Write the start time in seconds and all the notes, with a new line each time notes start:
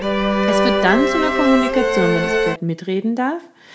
0.00 G3 G4 B4 D5
0.86 C4 C5 E5
1.72 A3 A4 F#5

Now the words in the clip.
Es wird dann zu einer Kommunikation, wenn das Pferd mitreden darf,